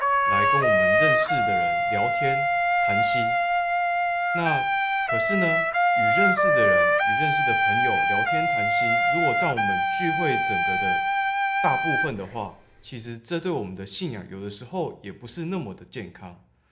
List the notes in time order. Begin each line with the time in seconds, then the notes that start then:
0.00 C#5
0.61 D#5
1.27 F5
4.44 G5
5.08 E5
5.73 F5
6.36 D5
6.99 G5
8.25 F5
9.56 G5